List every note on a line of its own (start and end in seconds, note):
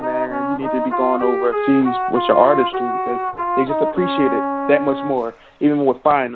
0.00 0.29 D#4
0.29 0.60 C#4
0.63 0.90 D#4
0.90 1.18 F4
1.18 1.49 G4
1.51 1.82 G#4
1.84 2.13 F#4
2.13 2.72 F4
2.72 3.34 F#4
3.37 3.67 F4
3.67 3.95 D#4
3.95 5.17 C#4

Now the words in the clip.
man, you need to be going overseas with your artistry because they just appreciate it that much more, even with fine